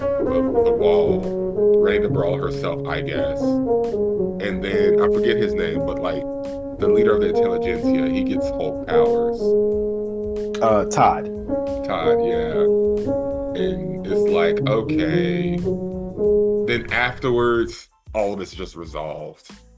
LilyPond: \new Staff \with { instrumentName = "tuba" } { \time 4/4 \tempo 4 = 115 cis'8 c'8 ais8 gis8 fis4 gis4 | cis2 cis'8 c'8 ais8 gis8 | fis4 gis2 cis'4~ | cis'4 gis4 ais4 c'4 |
cis'4 ais4 gis2~ | gis2 cis'4 ais4 | gis4 cis'4 fis4 gis4 | cis8 dis8 f4 fis4 gis4 | }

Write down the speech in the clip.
the the wall, ready to brawl herself, I guess. And then I forget his name, but like the leader of the intelligentsia, he gets Hulk powers. Uh, Todd. Todd, yeah. And it's like, okay. Then afterwards, all of this is just resolved.